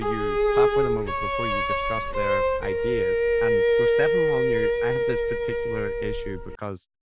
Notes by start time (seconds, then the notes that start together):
0.01 G#4
1.07 C#5
2.13 C5
2.61 A#4